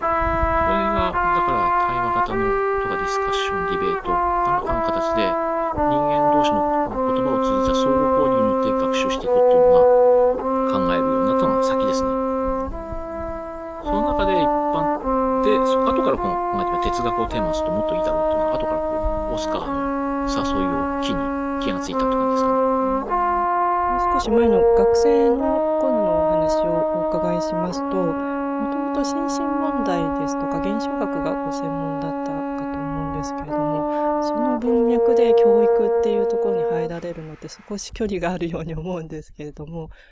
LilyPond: \new Staff \with { instrumentName = "trombone" } { \time 4/4 \tempo 4 = 52 e'4 f'4 g'4. f'8 | e'4 d'4 c'2 | b4 c'2 e'4 | d'4 c'4 f'4 dis'4~ |
dis'4 cis'2 c'4 | f'4 ais4 dis'2 | cis'1~ | cis'4 d'4 ais2 | }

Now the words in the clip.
それが、だから対話型のとかディスカッション、ディベート、何らかの形で人間同士の言葉を通じた相互交流によって学習していくっていうのが考えるようになったのが先ですね。その中で一般で、後からこの考えてみ哲学をテーマにするともっといいだろうっていうのは、後からこう、オスカーの誘いを機に気がついたって感じですかね。もう少し前の学生の頃のお話をお伺いしますと、もともと心身問題ですとか現象学がご専門だったかと思うんですけれども、はい、その文脈で教育っていうところに入られるのって少し距離があるように思うんですけれども、